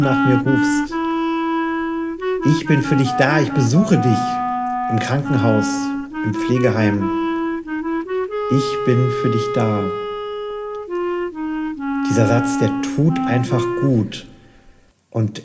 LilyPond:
\new Staff \with { instrumentName = "clarinet" } { \time 4/4 \tempo 4 = 138 cis'4 d'4 e'2~ | e'4 fis'8 e'8 dis'8 cis'8 b8 e'8 | cis'8 a8 b2. | cis'2 dis'8 e'8 fis'8 dis'8 |
e'4. dis'8 e'8 fis'8 gis'4~ | gis'1~ | gis'4 f'4 dis'4 cis'4~ | cis'2 c'4 f'4 | }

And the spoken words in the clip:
nach mir rufst. Ich bin für dich da, ich besuche dich im Krankenhaus, im Pflegeheim, ich bin für dich da. Dieser Satz, der tut einfach gut. Und